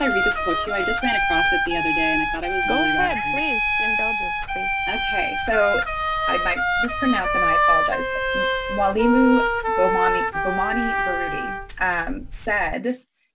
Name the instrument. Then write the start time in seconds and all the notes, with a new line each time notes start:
oboe
0.00 F5
0.34 D#5
0.67 F5
1.01 G5
1.69 G#5
2.42 G5
3.09 G#5
4.47 G5
5.51 F5
5.85 D#5
6.55 F5
6.87 D#5
7.23 D5
7.90 C5
8.98 A#4
9.63 A4
10.32 G4